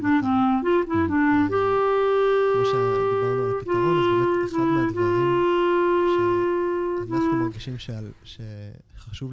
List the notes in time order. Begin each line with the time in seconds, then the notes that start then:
0.00 D4
0.21 C4
0.62 F4
0.86 E4
1.08 D4
1.49 G4
3.65 F4
4.49 E4
4.93 F4
7.07 E4